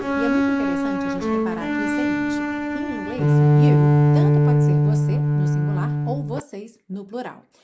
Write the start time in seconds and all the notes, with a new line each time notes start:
0.00 C#4
1.20 A3
1.59 D4
3.18 D3